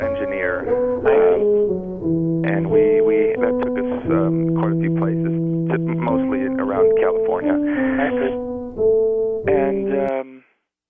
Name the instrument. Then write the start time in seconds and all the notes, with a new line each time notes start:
tuba
0.00 C#4
0.66 B3
1.03 A3
1.35 G#3
1.67 F#3
2.01 E3
2.69 A3
3.36 B3
4.04 E3
6.07 C4
6.75 A3
7.41 D4
7.75 C4
8.08 B3
8.76 A3
9.44 G3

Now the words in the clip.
engineer. I see. Um, and we we that took us um, quite a few places, mostly in, around California. I see. And um,